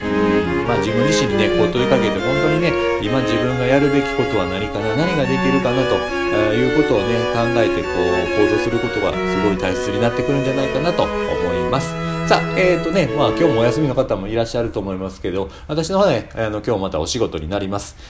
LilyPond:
<<
  \new Staff \with { instrumentName = "violin" } { \time 4/4 \tempo 4 = 138 gis'4. ais'8 c''4 d''4 | dis''4 f''4 cis''4 dis''4 | f''2. fis''4 | a''4 gis''2 fis''4 |
gis''2 a''4 gis''4 | fis''4 e''4 dis''2~ | dis''2. e''4~ | e''2 cis''2 | }
  \new Staff \with { instrumentName = "violin" } { \time 4/4 dis'4 f'8 g'8 gis'2 | ais'4 c''4 ais'4 gis'4~ | gis'2. a'8 b'8 | cis''4 d''4 cis''4 a'4 |
d''4 cis''2.~ | cis''4 ais'4 b'2~ | b'1~ | b'2 a'2 | }
  \new Staff \with { instrumentName = "viola" } { \time 4/4 c'4 cis'4 dis'4 f'4 | ais4 f'2 dis'4 | cis'1 | fis'2 f'4 fis'4~ |
fis'4 f'4 fis'4 f'4 | fis'1~ | fis'4 gis'4 a'8 fis'8 gis'4~ | gis'2 e'2 | }
  \new Staff \with { instrumentName = "cello" } { \time 4/4 gis4 cis4 gis4 g8 f8 | g4 a4 ais4 c'4 | cis'2. a8 gis8 | fis4 b4 cis'8 d'4. |
b4 cis'4 b8 a8 cis'8 b8 | ais4 fis4 b2 | a4 gis4 b4 e4~ | e2 a2 | }
>>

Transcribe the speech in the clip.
うん、まあ自分自身にね、こう問いかけて本当にね、今自分がやるべきことは何かな、何ができるかなということをね、考えてこう行動することがすごい大切になってくるんじゃないかなと思います。さあ、えっ、ー、とね、まあ今日もお休みの方もいらっしゃると思いますけど、私の方ね、あの今日またお仕事になります。